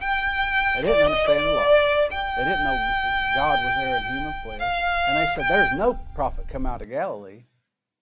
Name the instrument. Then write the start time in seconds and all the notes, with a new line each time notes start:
violin
0.00 G5
0.86 D5
1.07 D#5
1.26 D5
2.10 G5
4.58 F5
5.38 G5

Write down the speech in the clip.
They didn't understand the law. They didn't know God was there in human flesh. And they said, There's no prophet come out of Galilee.